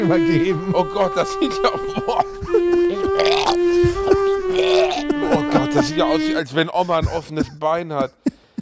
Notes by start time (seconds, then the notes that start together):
0.00 E4
0.48 G4
2.47 F4
2.94 G4
3.47 F4
3.94 G4
4.41 F#4
4.96 D4
5.89 D#4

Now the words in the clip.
übergeben. Oh Gott, das sieht ja. Oh Gott, das sieht ja aus, als wenn Oma ein offenes Bein hat.